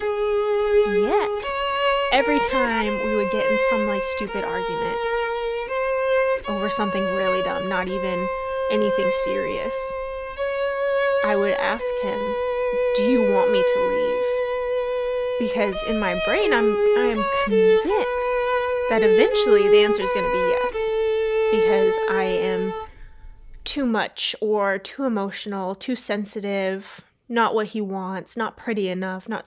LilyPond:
\new Staff \with { instrumentName = "violin" } { \time 4/4 \tempo 4 = 84 gis'2 cis''4 ais'8 c''16 ais'16 | c''2 ais'2 | c''4 cis''2 c''4~ | c''2~ c''8 cis''4.~ |
cis''8 b'2.~ b'8~ | b'2 dis''4 gis'4 | cis''8 a'8 b'4. a'8 gis'4 | b'4 a'2. | }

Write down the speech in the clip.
Yet, every time we would get in some like stupid argument over something really dumb, not even anything serious, I would ask him, "Do you want me to leave?" Because in my brain I'm I am convinced that eventually the answer is going to be yes. Because I am too much or too emotional, too sensitive, not what he wants, not pretty enough, not